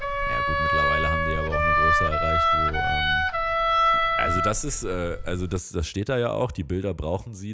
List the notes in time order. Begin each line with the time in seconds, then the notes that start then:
0.00 C#5
1.50 D5
2.10 E5
2.72 F#5
3.32 E5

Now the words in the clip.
Ja, gut, mittlerweile haben die aber auch eine Größe erreicht, wo, ähm, Also das ist, äh, also das, das steht da ja auch, die Bilder brauchen sie,